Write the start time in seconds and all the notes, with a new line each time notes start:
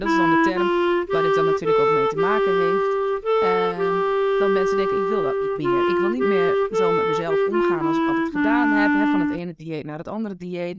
0.03 E4
0.53 F4
1.07 G4
1.62 A4
2.15 G4
3.22 A4
3.76 G4
5.61 F4
6.17 G4
6.70 A4
7.26 G4
7.50 F4
7.77 E4
8.31 D4